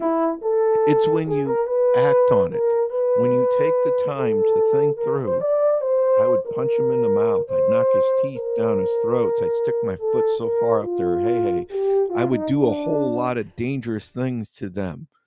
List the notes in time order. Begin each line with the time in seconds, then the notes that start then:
0.00 E4
0.41 A4
1.27 G#4
1.46 A#4
1.67 B4
2.51 A#4
2.90 B4
4.15 A4
4.97 A#4
5.23 C5
5.41 D5
5.81 C5
6.45 A#4
7.48 C5
8.34 A#4
9.99 A4
10.41 A#4
10.81 F4
11.70 G4
12.09 F4
12.30 D#4
12.51 D4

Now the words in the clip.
It's when you act on it, when you take the time to think through I would punch him in the mouth. I'd knock his teeth down his throats. I'd stick my foot so far up there. Hey, hey. I would do a whole lot of dangerous things to them